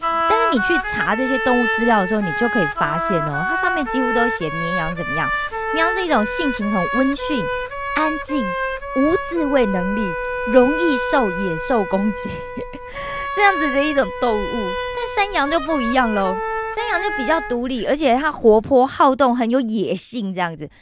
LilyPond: \new Staff \with { instrumentName = "oboe" } { \time 4/4 \tempo 4 = 109 e'4 fis'8 gis'8 a'2 | gis'4 e'4 fis'4 a'4 | cis''4 d''4 a'4 b'4 | cis''4 b'4 cis''4 c''4 |
cis''4 b'2.~ | b'2.~ b'8 cis''8~ | cis''4. b'2~ b'8 | cis''16 dis''16 cis''8 b'8 a'4 gis'4. | }